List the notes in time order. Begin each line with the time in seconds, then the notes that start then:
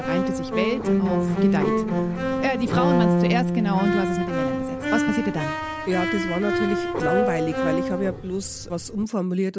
0.00 C4
0.51 A3
0.83 G3
1.06 F3
1.34 G3
1.63 A3
1.89 F3
2.16 C4
2.71 F3
3.78 F4
4.28 C4
4.82 D4
5.36 D#4
5.90 E4
6.41 F4
6.99 B3
7.50 C4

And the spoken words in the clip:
reimte sich Welt auf gedeiht. Äh, die Frauen waren es zuerst, genau, und du hast es mit den Männern ersetzt. Was passierte dann? Ja, das war natürlich langweilig, weil ich habe ja bloß was umformuliert